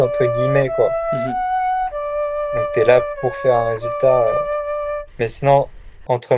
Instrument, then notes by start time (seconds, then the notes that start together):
flute
0.00 D5
0.66 E5
1.27 F#5
1.91 D5
3.15 C#5
3.80 D5